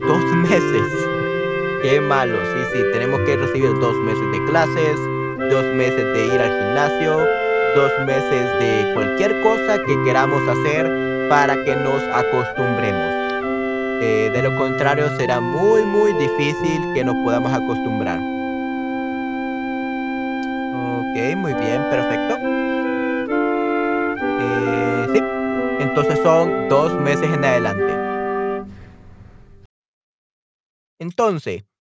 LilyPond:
<<
  \new Staff \with { instrumentName = "trumpet" } { \time 4/4 \tempo 4 = 67 c''2 d''2 | c''2 e''4 g''4 | f''4 g''4 e''4 c''4 | e''4 fis''4 g''4 e''4~ |
e''4 a''2 g''4~ | g''1~ | g''2 f''4 g''8 f''8 | e''2 d''2 | }
  \new Staff \with { instrumentName = "clarinet" } { \time 4/4 g'4 c''2 b'4 | g'2 c''4 d''4 | c''4 d''4 c''4 g'4 | c''2 d''4 c''4~ |
c''1~ | c''1 | d''4 c''8 b'8 a'4 g'4~ | g'4 a'2 g'4 | }
  \new Staff \with { instrumentName = "clarinet" } { \time 4/4 e'8 f'8 g'4. a'8 g'8 f'8 | e'2 g'2 | a'4 g'2 e'4 | g'4 a'4 g'2~ |
g'4 f'2 e'4~ | e'1 | d'4 e'4 f'4 d'4 | c'2. b4 | }
  \new Staff \with { instrumentName = "tuba" } { \time 4/4 c8 d8 e8 f8 g8 f8 g8 g,8 | c2 c'4 b4 | a4 b8 g8 c'4 c4 | c'4 b8 a8 b4 c'4 |
c4 f8 g8 a8 f8 c'4~ | c'1 | b4 c'4 d'4 b4 | c'8 b8 a8 g8 f4 g4 | }
>>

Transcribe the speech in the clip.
2 meses. Qué malo. Sí, sí, tenemos que recibir 2 meses de clases, 2 meses de ir al gimnasio, 2 meses de cualquier cosa que queramos hacer para que nos acostumbremos. Eh, de lo contrario, será muy, muy difícil que nos podamos acostumbrar. Okey, muy bien, perfecto. Eh, sí. Entonces son 2 meses en adelante. Entonces